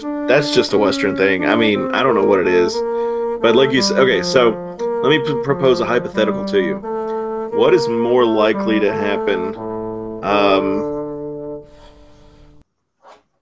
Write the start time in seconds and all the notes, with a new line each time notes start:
0.00 D4
0.69 C#4
1.37 D4
1.73 C4
2.04 A#3
2.42 A3
2.71 A#3
3.39 A3
3.75 G3
4.09 F3
4.77 A#3
5.47 F3
6.12 G3
6.81 A3
7.50 A#3
8.16 A3
8.52 G3
8.85 A3
9.54 A2
10.25 D3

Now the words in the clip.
that's just a Western thing. I mean, I don't know what it is, but like you said, okay. So let me p- propose a hypothetical to you. What is more likely to happen? Um,